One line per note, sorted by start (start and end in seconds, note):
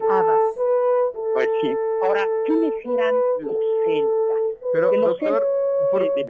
0.00 0.56 A4
0.56 1.13 B4
1.14 2.84 A4
2.84 3.41 B4
3.42 4.56 A4
4.61 5.18 B4
5.19 6.28 C#5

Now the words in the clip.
hadas. Pues sí. Ahora, ¿quiénes eran los celtas? Pero, De los doctor, por- Sí,